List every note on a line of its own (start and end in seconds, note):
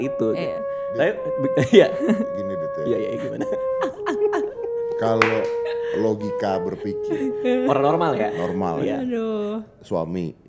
0.00 1.12 C#5
1.15 1.69 C5
1.69 3.37 C#5
3.38 3.94 C5
3.95 4.51 G#4
4.54 6.18 A#4
6.18 6.45 B4
6.45 6.73 A4
6.77 9.01 G#4